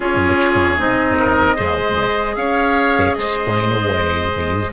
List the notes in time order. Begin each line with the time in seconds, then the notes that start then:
0.00 C#4 F4 G#4 C#5
0.77 C4 D#4 D#5
1.19 A#4
1.55 G#3 G#4 C5
2.35 C#4 C#5 F5
3.13 G#3 C5 D#5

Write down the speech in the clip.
and the trauma they haven't dealt with. They explain away, they use